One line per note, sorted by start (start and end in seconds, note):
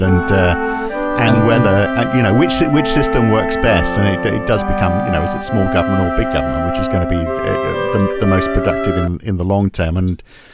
0.00 0.91 A3
0.00 0.91 C4
0.00 0.87 F#4
0.00 0.89 A4
0.87 1.81 B3
0.87 1.81 D4
0.87 2.69 G4
0.87 1.80 D5
1.81 4.53 C4
1.81 2.72 C4
1.81 3.63 E5
2.71 3.63 A3
2.71 4.52 A4
3.63 4.53 F3
3.63 5.45 D5
4.53 5.44 G3
4.53 5.44 B3
4.53 7.24 G4
5.44 7.71 C4
5.44 7.25 C4
5.44 7.71 E5
7.24 9.07 G4
7.24 8.13 C5
7.71 8.15 B3
7.71 8.17 D5
8.13 9.06 C#4
8.13 8.59 D5
8.20 9.08 E5
8.61 9.07 E5